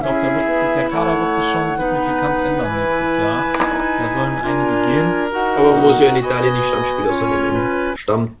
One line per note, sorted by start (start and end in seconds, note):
0.00 0.44 C#4
0.00 1.78 E4
0.00 0.90 G#4
0.00 0.89 E5
0.45 0.89 B3
0.90 1.77 A3
0.90 1.78 C#5
0.90 2.62 F#5
1.77 2.65 B3
1.77 2.66 D#4
1.77 4.43 B4
2.62 3.54 E3
2.62 5.26 G#5
2.69 4.40 E4
3.57 4.43 D#4
4.40 5.32 D4
4.40 5.29 F4
4.40 6.21 A#4
5.30 6.21 D#4
5.30 7.06 F#4
5.30 6.20 F#5
6.20 7.04 B3
6.20 7.08 D#5
6.20 7.96 G#5
7.04 7.93 C#4
7.04 7.94 F4
7.04 7.52 C#5
7.53 7.96 B4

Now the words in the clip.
glaube, da wird sich, der Kader wird sich schon signifikant ändern nächstes Jahr. Da sollen einige gehen. Aber man muss ja in Italien nicht Stammspieler sein, um Stamm.